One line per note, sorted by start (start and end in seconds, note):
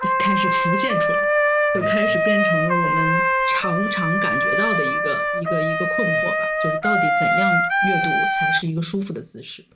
0.00 0.88 C5
0.88 1.79 D5
1.81 2.69 D#5
2.69 3.60 C5
3.62 5.43 D5
5.45 6.81 D#5
6.82 7.70 F5
7.70 8.61 G5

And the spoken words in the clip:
开始浮现出来。就开始变成了我们常常感觉到的一个一个一个困惑吧，就是到底怎样阅读才是一个舒服的姿势？